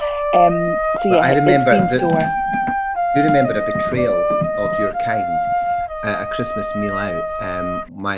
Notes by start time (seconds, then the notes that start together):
0.00 D5
0.49 D#5
0.97 F5
1.97 G5
2.95 F5
3.44 D#5
3.96 D5
4.42 D#5
4.93 F5
5.87 D#5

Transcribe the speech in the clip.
Um, so yeah, I remember it's been the, sore. I do remember a betrayal of your kind a Christmas meal out, um, my